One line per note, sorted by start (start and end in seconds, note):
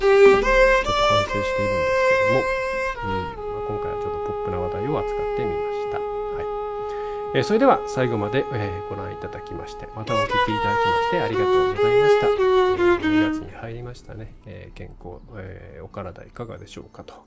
0.01 0.42 G4
0.42 0.84 C5
0.84 1.26 D5
1.29 2.95 C5
2.95 3.35 A#4
3.35 10.06 G#4
10.07 10.28 C#5
10.29 10.48 B4
10.48 11.32 A#4
11.33 11.75 F#4
11.75 12.38 G#4
12.38 12.77 F#4
12.77 12.98 F4
13.01 13.43 D#4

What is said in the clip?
ちょっと反省しているんですけれども、うんまあ、今回はちょっとポップな話題を扱ってみました。え、それでは最後まで、え、ご覧いただきまして、またお聞きいただきましてありがとうございました。え、2月に入りましたね。え健康、えお体いかがでしょうかと。